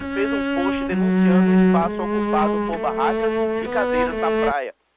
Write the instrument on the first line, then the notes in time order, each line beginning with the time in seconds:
cello
0.00 C#4
0.90 F#3
1.82 G#3
2.75 A3
3.65 B3
4.10 A3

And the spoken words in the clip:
fez um post denunciando o espaço ocupado por barracas e cadeiras na praia.